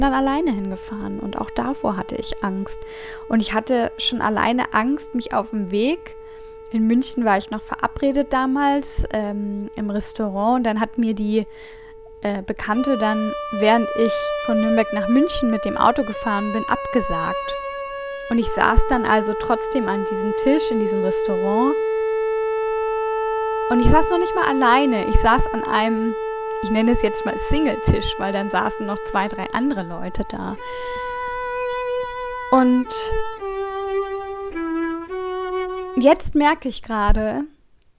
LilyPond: \new Staff \with { instrumentName = "violin" } { \time 4/4 \tempo 4 = 53 a'1~ | a'1~ | a'2.~ a'16 d''8.~ | d''2~ d''16 cis''4.~ cis''16~ |
cis''16 a'2.~ a'8.~ | a'1~ | a'2. b'4~ | b'4 a'8 g'4 e'8 fis'4 | }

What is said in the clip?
dann alleine hingefahren und auch davor hatte ich Angst. Und ich hatte schon alleine Angst, mich auf dem Weg in München war ich noch verabredet damals ähm, im Restaurant und dann hat mir die äh, Bekannte dann, während ich von Nürnberg nach München mit dem Auto gefahren bin, abgesagt. Und ich saß dann also trotzdem an diesem Tisch in diesem Restaurant. Und ich saß noch nicht mal alleine. Ich saß an einem, ich nenne es jetzt mal Single-Tisch, weil dann saßen noch zwei, drei andere Leute da. Und jetzt merke ich gerade,